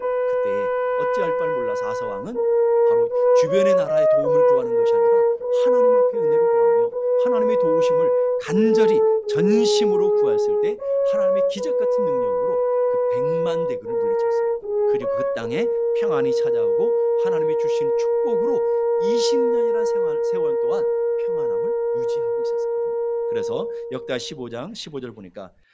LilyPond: \new Staff \with { instrumentName = "horn" } { \time 4/4 \tempo 4 = 78 b'2. ais'4 | b'8 cis''8 dis''8 b'8 ais'4 b'4 | ais'4 b'2 a'4 | gis'2 cis''4 b'4~ |
b'2 ais'4 gis'8 cis''8 | ais'1~ | ais'1~ | ais'1 | }